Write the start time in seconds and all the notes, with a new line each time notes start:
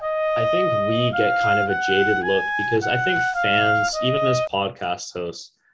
0.00 D#5
1.11 F5
1.67 F#5
2.22 G#5
2.81 F#5
3.34 F5
3.92 D#5